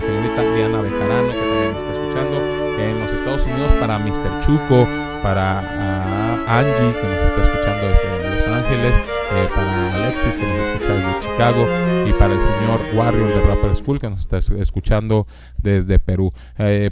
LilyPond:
<<
  \new Staff \with { instrumentName = "violin" } { \time 4/4 \tempo 4 = 139 a'2 b'4 cis''4 | d''1 | e''4 fis''2.~ | fis''2 e''2 |
f''2. g''4 | gis''4 f''4 g''2 | gis''8 fis''8 f''4 dis''4 f''8 dis''8 | cis''2 c''2 | }
  \new Staff \with { instrumentName = "violin" } { \time 4/4 e'2. a'4~ | a'1~ | a'1~ | a'2. cis''4 |
d''2. dis''4~ | dis''4 d''8 c''8 ais'4 dis''8 cis''8 | c''4 gis'8 ais'8 c''2 | ais'2 gis'2 | }
  \new Staff \with { instrumentName = "viola" } { \time 4/4 cis'2 b4 e'4 | fis'1 | cis'4 d'2.~ | d'2 e'4 a'4~ |
a'2 ais'2 | c''4 ais'8 gis'8 g'8 f'8 dis'4~ | dis'4 f'8 g'8 gis'4. fis'8 | f'4 dis'2. | }
  \new Staff \with { instrumentName = "cello" } { \time 4/4 a2 gis4 a4 | d2. d'4 | a4 d2.~ | d4 d'4 cis'4 a4 |
d'2 ais4 dis'4 | gis4 ais4 dis'8 cis'8 c'8 ais8 | gis4 cis'4 gis4 f4 | ais8 gis8 g8 dis8 gis2 | }
>>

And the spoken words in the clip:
señorita Diana Bejarano que también nos está escuchando en los Estados Unidos para Mr. Chuco para Angie que nos está escuchando desde Los Ángeles eh, para Alexis que nos escucha desde Chicago y para el señor Warrior de Rapper School que nos está escuchando desde Perú eh,